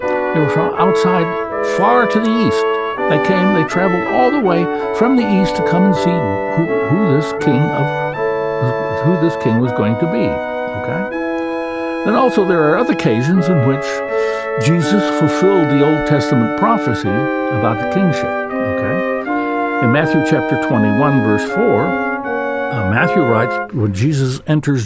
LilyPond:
<<
  \new Staff \with { instrumentName = "trumpet" } { \time 4/4 \tempo 4 = 81 b'4 cis''4 d''4 cis''4 | d''4 e''4 fis''2 | e''2 fis''4 a''4~ | a''4 fis''2 gis''4~ |
gis''2 e''2 | fis''2. g''4~ | g''4 dis''4 f''4 g''4 | gis''4 f''4 fis''4 f''4 | }
  \new Staff \with { instrumentName = "horn" } { \time 4/4 fis'8 gis'8 a'4 b'4 a'4 | g'8 fis'8 e'4 a'4 b'4~ | b'4 a'4. b'8 cis''4~ | cis''4 b'2.~ |
b'2 cis''2 | d''2. c''4 | d''4 c''4 ais'2 | gis'2 cis''4 c''4 | }
  \new Staff \with { instrumentName = "trombone" } { \time 4/4 d'4 e'2. | d'4 a'8 g'8 fis'8 e'8 d'4~ | d'4 cis'4 d'4 e'4~ | e'4 dis'2 e'4~ |
e'2 gis'4 a'4~ | a'2. g'4~ | g'2 f'4 dis'4~ | dis'4 cis'2 f'4 | }
  \new Staff \with { instrumentName = "tuba" } { \time 4/4 b4 a4 gis4 a4 | b4 cis'4 d'8 cis'8 b8 a8 | g4 a4 d4 a4~ | a4 b2 e'4~ |
e'2 cis'4 a4 | d'2. dis'4 | b4 c'4 d'4 dis'4 | c'4 cis'8 c'8 ais4 gis4 | }
>>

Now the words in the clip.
They were from outside far to the east. They came, they traveled all the way from the east to come and see who, who this king of who this king was going to be. Okay? Then also there are other occasions in which Jesus fulfilled the Old Testament prophecy about kingship. Okay? In Matthew chapter 21, verse 4, uh, Matthew writes, when Jesus enters